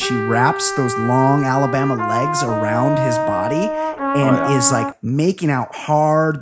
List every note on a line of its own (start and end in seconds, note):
0.00 1.98 G4
1.98 2.47 F4
2.47 3.96 D#4
3.97 4.92 C#4